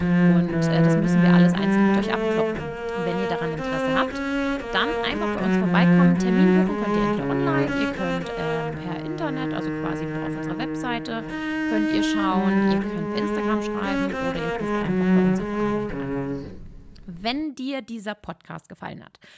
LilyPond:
\new Staff \with { instrumentName = "cello" } { \time 4/4 \tempo 4 = 117 f4 e4 f4 g4 | a4 ais2 c'4 | cis'4 ais4 gis8 fis8 f4 | fis4 gis4 cis4 cis'8 c'8 |
ais4 dis2.~ | dis2 dis'2 | g4 gis2 cis'8 c'8 | ais8 gis8 fis4 gis4 cis4 | }